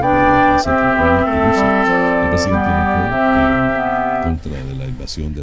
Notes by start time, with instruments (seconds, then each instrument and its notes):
0.00 bassoon B3, clarinet D4, oboe D5, flute G5
0.63 bassoon C4, clarinet C4, oboe G4, flute E5
0.97 bassoon B3
1.25 bassoon A3, oboe A4
1.54 bassoon G3
1.85 bassoon F3, flute D5
2.48 bassoon G3, clarinet B3, oboe G4
3.08 bassoon C3, clarinet C4, flute E5
3.72 clarinet B3